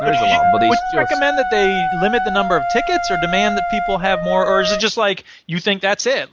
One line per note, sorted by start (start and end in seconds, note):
0.00 0.79 F5
0.79 2.37 F#5
2.37 3.97 F5
4.01 4.81 D#5